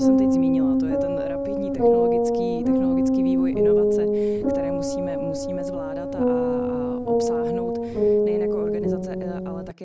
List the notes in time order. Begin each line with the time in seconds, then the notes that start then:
0.00 C4
0.89 C#4
1.78 A#3
2.64 C4
3.54 G#3
4.44 C#4
6.18 B3
7.05 A#3
7.95 G#3
8.82 F#3